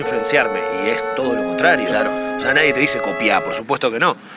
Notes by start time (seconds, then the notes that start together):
0.00 A#3 A4 C#5 F#5
1.21 C4 G#4 D#5 G#5
2.40 C#4 C#5 E5